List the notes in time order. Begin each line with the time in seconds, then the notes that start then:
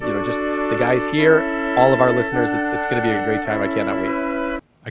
0.00 D4 F#4 A4 D5
1.15 C#4 E4 E5
2.30 D4 F#5
3.44 C#4 E4 E5
4.05 B4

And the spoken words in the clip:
you know just the guys here, all of our listeners. It's it's going to be a great time. I cannot wait. I